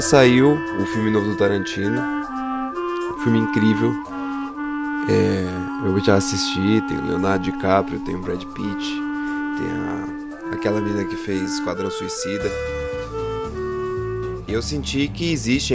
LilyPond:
\new Staff \with { instrumentName = "clarinet" } { \time 4/4 \tempo 4 = 133 e'1 | d'4 c'4 f'4 d'4~ | d'4 cis'4 d'2 | cis'1~ |
cis'2. d'4~ | d'2. e'4~ | e'4 d'4 a'4 b'4~ | b'4 a'4 fis'2 | }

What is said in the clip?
saiu o filme novo do Tarantino. Um filme incrível. É, eu já assisti, tem o Leonardo DiCaprio, tem o Brad Pitt, tem a, aquela menina que fez Esquadrão Suicida. E eu senti que existe